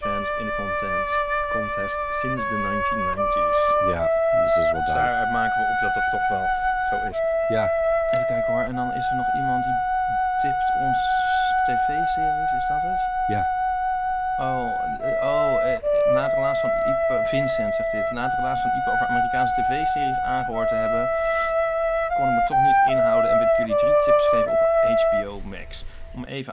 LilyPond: \new Staff \with { instrumentName = "flute" } { \time 4/4 \tempo 4 = 76 d''2. cis''4 | d''4 e''4 fis''2~ | fis''4 e''2 fis''4~ | fis''1~ |
fis''2. e''4 | d''8 e''2~ e''8 fis''4~ | fis''2 e''2 | f''8 g''8 e''4 d''4 e''4 | }